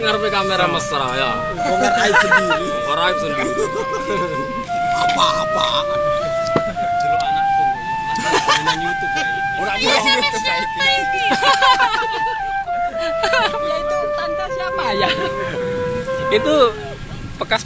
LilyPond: \new Staff \with { instrumentName = "flute" } { \time 4/4 \tempo 4 = 116 d''2 dis''4 f''4 | dis''4 d''2 c''4~ | c''4 f''4 dis''4 d''4 | e''4 f''4 g''4 a''4~ |
a''4 g''2 a''4~ | a''4 g''2 a''4 | g''8 f''8 e''4 d''2 | c''2 b'4 c''4 | }